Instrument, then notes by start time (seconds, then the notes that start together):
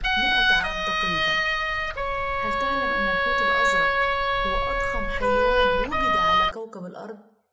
oboe
0.03 F#5
0.63 D#5
1.96 C#5
5.20 B4
5.91 D#5